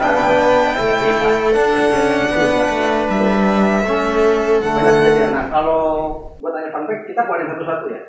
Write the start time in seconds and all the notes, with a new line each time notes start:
0.00 B3 D4 B4 G5
0.75 A3 E4 A4
1.52 D4 F#5
1.90 C#4
2.29 B3 B4
2.69 A3
3.09 G3 E5
3.84 A3 C#4 A4
4.60 D3 A3 F#5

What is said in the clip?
Nah, makanya sejarahnya dari pas kejadian yang itu berarti yang Betul. yang. Banyak kejadian. Nah kalau gua tanya fun fact, kita keluarin satu-satu ya.